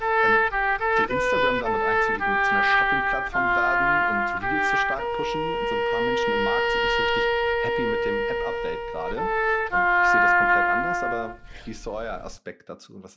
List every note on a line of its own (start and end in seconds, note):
0.00 0.51 A4
0.51 0.79 G4
0.79 1.07 A4
1.09 1.64 B4
1.64 2.19 A4
2.19 3.30 G4
3.32 4.40 F4
4.40 4.96 G4
4.98 9.14 A#4
9.16 9.70 A4
9.70 11.37 F4